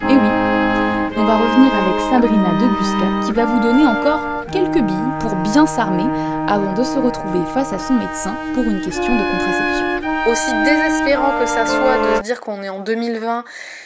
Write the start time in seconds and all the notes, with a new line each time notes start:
0.00 G#2 C4 D#4 G#4
1.08 G#3 D#4 G#4 C5
2.22 G3 A#4 D#5
3.32 A#3 D4 F5
4.45 D#3 D#4 G5
7.78 D#4
8.90 D4 F4 G#5
10.00 D#4 G5
11.10 A#3 D4 F5
11.66 A3 C5